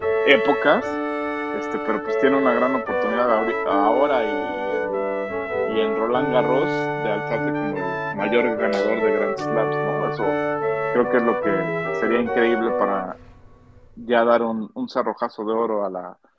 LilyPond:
<<
  \new Staff \with { instrumentName = "trumpet" } { \time 4/4 \tempo 4 = 147 e''2 fis''2~ | fis''4 e''2 d''4 | e''4 fis''2. | e''2. fis''4~ |
fis''2~ fis''8 g''8 a''4 | g''8 fis''8 e''2 d''4~ | d''4 fis''4 e''4 d''4 | e''2 fis''4 d''4 | }
  \new Staff \with { instrumentName = "horn" } { \time 4/4 cis''2 d''2~ | d''4 cis''2 b'4 | a'2. b'4~ | b'4 a'2.~ |
a'1 | d''2 cis''4 a'4~ | a'4 d''4 cis''4 b'4~ | b'8 gis'8 ais'8 b'8 cis''4 b'4 | }
  \new Staff \with { instrumentName = "trombone" } { \time 4/4 a'1~ | a'2. fis'8 g'8 | fis'8 e'8 d'2.~ | d'4 cis'8 b8 cis'4 d'4~ |
d'2. e'4 | d'4 b'4 a'8 g'8 fis'4~ | fis'4 a'2 fis'4 | e'4 g'4 fis'2 | }
  \new Staff \with { instrumentName = "tuba" } { \time 4/4 a2 d'2~ | d'4 a2 b4 | cis'4 d'4. cis'8 b8 a8 | g4 a8 g8 a4 d4~ |
d2 d'4 cis'4 | b8 a8 g4 a4 d4~ | d4 d'4 a4 b4 | e4 cis'8 b8 ais4 b4 | }
>>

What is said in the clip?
épocas, este, pero pues tiene una gran oportunidad ahora y en, y en Roland Garros de alzarse como el mayor ganador de Grand Slams, ¿no? Eso creo que es lo que sería increíble para ya dar un, un cerrojazo de oro a la,